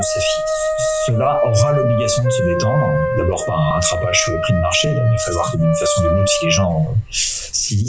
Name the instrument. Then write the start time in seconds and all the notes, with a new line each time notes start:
flute
0.00 D#5
1.11 D5
2.23 C5
3.36 D#5
5.58 D5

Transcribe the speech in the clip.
ça, cela aura l'obligation de se détendre, d'abord par un rattrapage sur les prix de marché. Il va falloir que d'une façon ou d'une autre, si les gens, si,